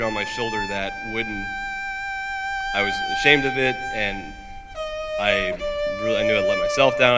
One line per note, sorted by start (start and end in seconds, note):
0.00 0.79 A5
0.82 4.75 G5
4.75 5.54 D#5
5.59 7.14 D5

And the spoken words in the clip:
on my shoulder that wouldn't. I was ashamed of it, and I really I knew I'd let myself down.